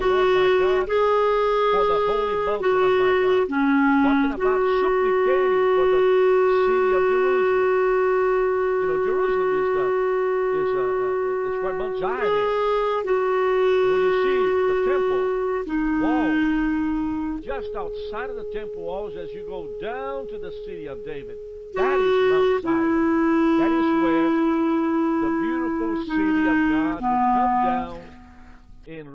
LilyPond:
\new Staff \with { instrumentName = "clarinet" } { \time 4/4 \tempo 4 = 69 fis'4 gis'2 fis'4 | cis'4 fis'2.~ | fis'1~ | fis'2 gis'4 fis'4~ |
fis'2 dis'2 | gis'1~ | gis'4 fis'4 e'2~ | e'2 dis'4 b4 | }